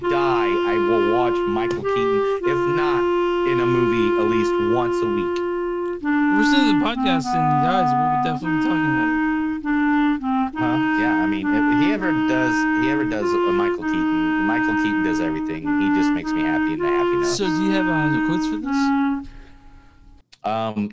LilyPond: \new Staff \with { instrumentName = "clarinet" } { \time 4/4 \tempo 4 = 100 f'2. g'4 | f'1~ | f'2 d'4. c'8 | b2 dis'2 |
d'4 c'8 dis'4. d'4 | dis'2 f'4 dis'4~ | dis'2 d'4 dis'4 | f'4 dis'2 cis'4 | }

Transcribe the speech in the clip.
die, I will watch Michael Keaton, if not in a movie, at least once a week. If we're still in the podcast and he dies, we'll definitely be talking about it. Huh? Yeah. I mean, if he ever does, he ever does a Michael Keaton. Michael Keaton does everything. He just makes me happy in the happy notes. So, do you have uh, the quotes for this? Um,